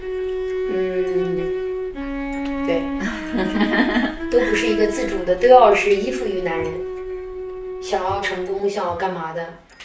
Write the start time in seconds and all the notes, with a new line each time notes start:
0.00 F#4
1.93 C#4
3.05 D#4
4.18 E4
5.26 F#4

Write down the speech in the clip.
嗯。对，都不是一个自主的，都要是依附于男人。想要成功，想要干嘛的，